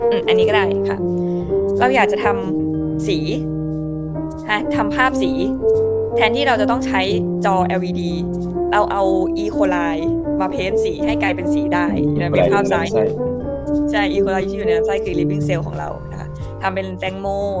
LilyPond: \new Staff \with { instrumentName = "tuba" } { \time 4/4 \tempo 4 = 123 ais8 a8 g4 f4 g4 | gis8 ais8 dis2.~ | dis8 dis'4 d'4 c'4 a8~ | a8 ais4 c'4 f4.~ |
f4. f'4 e'4 d'8~ | d'8 e'8 d'8 cis'8 a8 d'8. cis'16 d'8~ | d'8 d4 g4 a8 b8 cis'8 | d'4 g4 a4 d4 | }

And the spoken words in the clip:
อันนี้ก็ได้ค่ะเราอยากจะทำสีทำภาพสีทนที่เราจะต้องใช้ จอ LED เราเอา E. coli มา paint สีให้กลายเป็นสีได้ เป็นภาพซ้าย ใช่ E. coli ที่อยู่ในลำไส้คือ living cell ของเรานะคะ ทำเป็นแตงโม